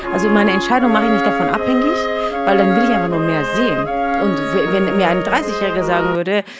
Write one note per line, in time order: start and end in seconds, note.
0.00 0.77 C#3
0.00 0.79 F4
0.00 0.75 G#4
0.00 0.79 C#5
0.75 1.54 C#4
0.75 4.64 G#4
0.75 1.52 C#5
0.75 1.56 F5
1.53 2.30 C4
1.53 2.30 D#5
2.30 3.07 C#4
2.30 3.10 C#5
2.30 3.07 F5
3.09 3.86 G#3
3.09 3.86 C5
3.09 3.85 D#5
3.85 4.64 C#4
3.85 5.39 C#5
3.85 4.24 F5
4.24 6.15 D#5
4.64 5.41 F#3
4.64 5.40 A#4
5.40 6.15 G#3
5.40 5.77 G#4
5.40 5.79 C5
5.77 6.15 F#4
5.77 6.15 A#4